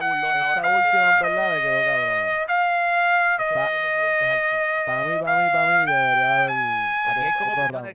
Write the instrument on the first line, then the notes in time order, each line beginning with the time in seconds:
trumpet
0.00 F#5
0.62 F5
1.23 D#5
2.48 F5
3.38 D#5
5.26 F5
5.86 G5
6.48 G#5